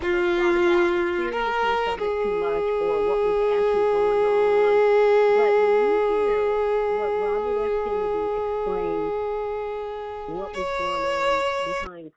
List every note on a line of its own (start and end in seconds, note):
0.01 1.32 F4
1.32 1.98 A#4
1.98 10.54 G#4
10.54 11.86 C#5